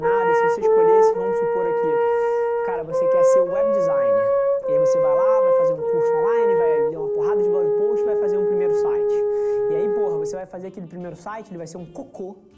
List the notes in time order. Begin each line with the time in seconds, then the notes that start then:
0.01 A#4
0.61 A4
1.13 A#4
2.90 C5
3.46 C#5
4.62 C5
5.77 A#4
6.95 G#4